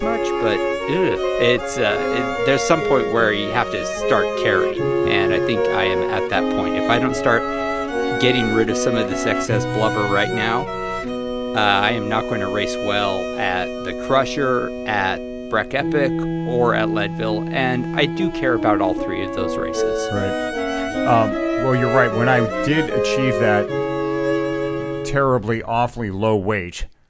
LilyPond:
<<
  \new Staff \with { instrumentName = "violin" } { \time 4/4 \tempo 4 = 76 cis''4. dis''8 f''2 | dis''2 cis''2 | dis''4 e''4 fis''4 dis''8 e''8 | fis''4. e''8 dis''2~ |
dis''1 | gis''1~ | gis''4 fis''2 e''4 | dis''8 e''16 fis''16 dis''4 cis''2 | }
  \new Staff \with { instrumentName = "saxophone" } { \time 4/4 gis'4 ais'8 c''8 cis''2~ | cis''4 c''4 gis'4 ais'4 | gis'2 fis'2 | b'4 ais'4 b'2~ |
b'1~ | b'1 | cis''4. dis''8 e''8 dis''4 cis''8~ | cis''8 c''16 ais'16 c''4 gis'2 | }
  \new Staff \with { instrumentName = "viola" } { \time 4/4 f'4 fis'4 gis'4 ais'4~ | ais'4 gis'8 fis'8 f'4 fis'4 | dis'4 cis'2 b8 cis'8 | dis'4 fis'2.~ |
fis'1 | e'1~ | e'4. dis'8 cis'8 dis'8 e'8 gis'8 | a'8 dis'8 gis'8 fis'8 e'2 | }
  \new Staff \with { instrumentName = "tuba" } { \time 4/4 cis'2~ cis'8 c'8 ais8 gis8 | fis4 gis4 cis4 ais4 | c'4 cis'4 ais4 b4 | b,4 fis4 b2~ |
b1 | e2. e'8 dis'8 | cis'8 b8 a8 b8 ais8 c'8 cis'4 | fis4 gis4 cis2 | }
>>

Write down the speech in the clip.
much, but ugh, it's uh, it, there's some point where you have to start caring, and I think I am at that point. If I don't start getting rid of some of this excess blubber right now, uh, I am not going to race well at the Crusher, at Breck Epic, or at Leadville, and I do care about all three of those races. Right. Um, well, you're right. When I did achieve that terribly, awfully low weight,